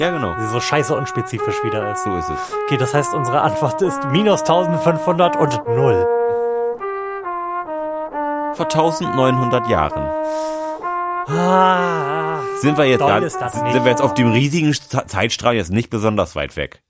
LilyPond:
\new Staff \with { instrumentName = "trombone" } { \time 4/4 \tempo 4 = 133 fis'2. gis'4 | fis'4. gis'4 f'4 dis'8~ | dis'8 cis'4 dis'2 d'8~ | d'8 ais2~ ais8 g'4 |
f'4 dis'4 d'4 dis'4 | f'2 dis'2 | f'4 gis'4 g'2 | fis'8 g'4 fis'8 d'2 | }